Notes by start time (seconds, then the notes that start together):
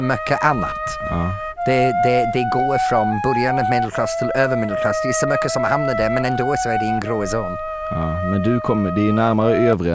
0.00 D#5
1.55 F5
2.33 F#5
3.11 G#5
3.47 F#5
3.91 E5
4.68 D#5
5.47 E5
6.22 F#5
7.02 D#5
9.37 E5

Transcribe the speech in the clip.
mycket annat. Ja. Det, det, det går från början av medelklass till övermedelklass. Det är så mycket som hamnar där men ändå så är det en grå zon. Ja, men du kommer, det är närmare övre